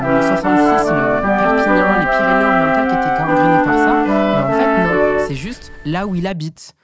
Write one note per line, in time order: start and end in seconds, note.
0.00 0.41 E3
0.00 0.40 C#4
0.00 0.42 G4
0.00 0.41 E5
0.40 1.21 D3
0.40 0.80 D4
0.40 0.62 A4
0.40 0.83 F#5
0.63 0.84 E4
0.82 1.23 A3
0.82 1.21 F#4
0.82 2.04 D5
1.21 1.42 G3
1.21 1.43 B3
1.21 3.62 G4
1.43 1.63 A3
1.43 1.63 C4
1.63 1.85 B3
1.63 1.83 D4
1.85 2.02 G3
1.85 2.03 B3
2.02 3.23 C4
2.02 2.84 E5
2.84 3.25 F#5
3.23 3.65 B3
3.23 4.45 D4
3.23 3.66 G5
3.62 4.05 A3
3.62 4.03 F#4
3.62 4.07 F#5
4.04 4.45 G3
4.04 4.44 B4
4.04 4.87 E5
4.45 4.87 A3
4.45 4.86 C#4
4.45 5.32 A4
4.87 5.28 D3
4.87 5.29 F#4
4.87 5.28 D5